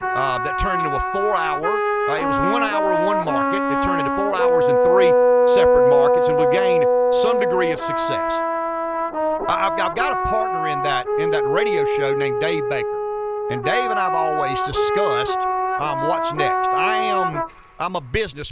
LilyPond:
\new Staff \with { instrumentName = "trombone" } { \time 4/4 \tempo 4 = 110 fis'2. gis'4 | cis'4 dis'4 cis'2 | b1~ | b2~ b16 e'4.~ e'16~ |
e'8. dis'8 e'4 fis'4.~ fis'16~ | fis'16 gis'2.~ gis'8.~ | gis'4 fis'2 gis'4 | fis'4 e'4 fis'4.~ fis'16 e'16 | }